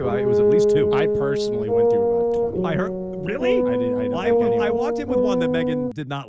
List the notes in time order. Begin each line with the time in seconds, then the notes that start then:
0.02 G#3
1.67 A#3
2.55 F#3
3.39 B3
4.22 A#3
5.07 B3